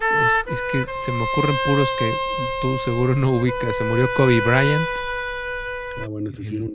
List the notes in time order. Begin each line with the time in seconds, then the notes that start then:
0.00 A4
0.46 B4
0.86 C5
3.47 B4